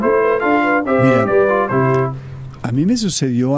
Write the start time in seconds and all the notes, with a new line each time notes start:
0.00 A3 E4 C5
0.21 B4
0.39 D4 F4 A4 F5
0.63 B4
0.84 C4 G4 C5 E5
1.26 G3 B4 D5
1.48 F4
1.68 C3 E4 G4 C5